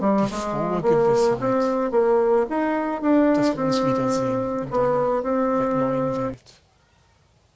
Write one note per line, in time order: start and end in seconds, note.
0.00 0.28 G3
0.30 0.81 G#3
0.81 1.36 A#3
1.40 1.91 C4
1.91 2.46 A#3
2.49 3.01 D#4
3.01 3.56 D4
3.56 4.66 C4
4.70 5.22 B3
5.22 6.32 C4